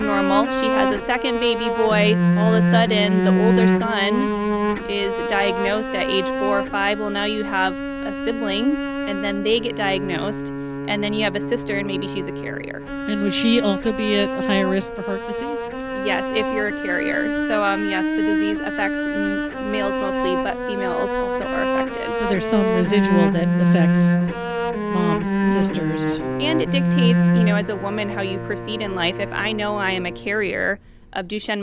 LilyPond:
\new Staff \with { instrumentName = "cello" } { \time 4/4 \tempo 4 = 63 cis'8 c'8 ais4 f4 fis4 | gis4 ais4 c'4 cis'4~ | cis'2 cis2~ | cis4. cis'4 c'4 ais8~ |
ais8 c'4 d'4 dis'4 d'8~ | d'8 c'4 b4 c'8 ais8 a8 | g8 f4 ais8 gis8 g8 dis8 c8 | f4 ais,2. | }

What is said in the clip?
normal. She has a second baby boy. All of a sudden, the older son is diagnosed at age four or five. Well, now you have a sibling, and then they get diagnosed, and then you have a sister, and maybe she's a carrier. And would she also be at higher risk for heart disease? Yes, if you're a carrier. So, um, yes, the disease affects m- males mostly, but females also are affected. So there's some residual that affects moms, sisters. And it dictates, you know, as a woman, how you proceed in life. If I know I am a carrier of Duchenne